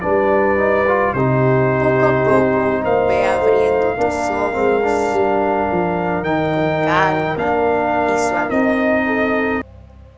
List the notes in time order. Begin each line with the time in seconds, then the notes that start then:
0.00 G3 D4 B4 D5
0.57 D#4
0.87 F4
1.13 C3 D#4 G4 C5
2.28 C4
2.82 A#3 C5 F5
3.39 A3
3.97 A#3 D4 A#4
4.52 G#3 C4
4.83 D4
5.11 G3
5.71 F3
6.21 D#3 D#4 G5
7.35 A#3 D4 F5
8.49 C4 D#4 D#5
9.06 A4